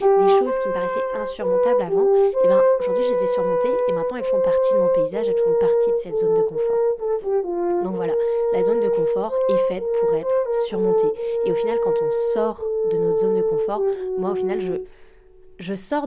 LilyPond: \new Staff \with { instrumentName = "horn" } { \time 4/4 \tempo 4 = 129 g'4 c''2 b'4 | g'4 c''4 b'2~ | b'4 c''2 ais'4~ | ais'4 a'4 ais'4 a'8 g'8 |
f'4 ais'2. | c''4 ais'4 c''8 ais'8 a'4 | ais'2. a'4~ | a'4. g'8 fis'2 | }